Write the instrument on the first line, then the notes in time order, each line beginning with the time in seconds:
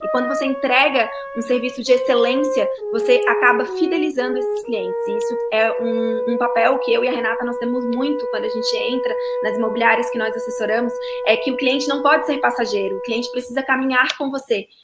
horn
0.00 D#5
0.45 C#5
1.85 C5
2.78 G#4
3.65 F#4
4.17 G#4
4.63 A#4
5.56 B4